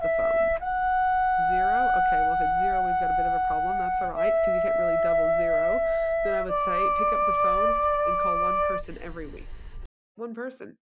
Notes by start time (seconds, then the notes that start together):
0.00 E5
0.59 F#5
4.12 E5
6.47 D5